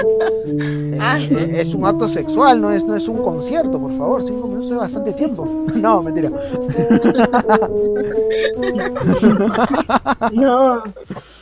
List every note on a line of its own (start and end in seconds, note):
0.00 0.44 A3
0.44 1.32 D3
1.32 1.77 E3
1.83 2.23 E4
2.23 2.66 D#4
2.66 3.11 E4
3.14 3.59 B3
3.61 4.02 C4
4.02 4.92 B3
4.92 5.37 C#4
5.40 5.85 D#4
5.85 6.05 E4
6.05 6.27 D#4
6.30 6.50 C#4
6.50 6.72 B3
6.73 7.18 A#3
7.20 7.43 B3
7.44 7.66 A3
7.68 8.12 G#3
8.12 8.56 A3
8.56 9.01 B3
9.01 9.46 F#3